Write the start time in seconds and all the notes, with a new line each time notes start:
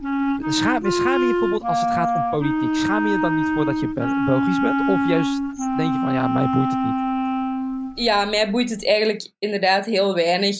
0.00 C#4
0.39 D#4
0.81 F4
1.60 A#3
2.38 D#4
3.95 C#4
5.56 C4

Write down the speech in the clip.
schaam, schaam je je bijvoorbeeld als het gaat om politiek, schaam je je dan niet voor dat je Bel- Belgisch bent? Of juist denk je van, ja, mij boeit het niet? Ja, mij boeit het eigenlijk inderdaad heel weinig.